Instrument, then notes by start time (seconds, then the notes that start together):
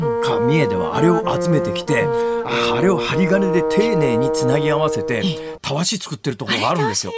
bassoon
0.00 A#3
0.91 A3
1.21 F3
1.86 A#3
2.46 A#2
3.10 D#3